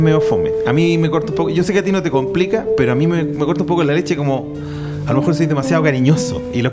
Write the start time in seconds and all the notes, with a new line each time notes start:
0.00 A3
1.29 G3
1.57 F#3
2.10 G3
2.63 A3
3.14 D3
5.07 D4
5.60 C4
6.13 B3